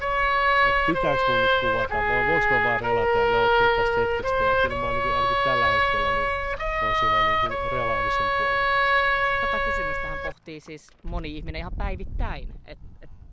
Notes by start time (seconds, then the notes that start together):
0.00 C#5
0.94 C5
1.89 G#4
2.82 A#4
4.23 C5
4.69 C#5
6.58 D#5
7.49 C#5